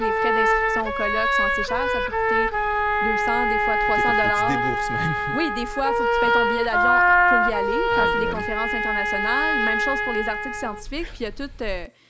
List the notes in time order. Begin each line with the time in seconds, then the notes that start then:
0.00 A4
0.85 C#5
1.67 B4
2.11 A4
2.51 G#4
5.83 A#4
6.71 F4
7.51 A#4
8.36 G#4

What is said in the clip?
Les frais d'inscription au colloque sont assez chers. Ça peut coûter 200, des fois Ok, 300 fait que faut que dollars. Débourses même. Oui, des fois, il faut que tu payes ton billet d'avion pour y aller, quand c'est des aïe. conférences internationales. Même chose pour les articles scientifiques. Puis il y a tout euh,